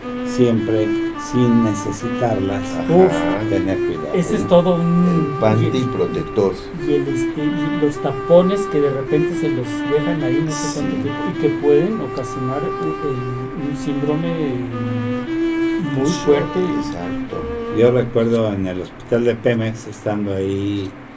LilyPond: \new Staff \with { instrumentName = "viola" } { \time 4/4 \tempo 4 = 106 b4 e'4 d'4. b8 | c'4. d'8 e'8 f'8 g'4~ | g'1 | f'8 e'8 d'4 g'2 |
f'8 e'8 d'4 e'8 d'8 c'8 d'8 | e'8 f'8 g'2. | c'2 b4 e'4 | d'2 c'8 ais4. | }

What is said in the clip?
siempre sin necesitarlas, Ajá. tener cuidado. Ese es El- todo El un... panty y, protector. y el este y los tapones que de repente se los dejan ahí no sé cuánto Sí. tiempo y que pueden ocasionar el- un síndrome muy fuerte Exacto. Yo recuerdo en el hospital de Pemex, estando ahí,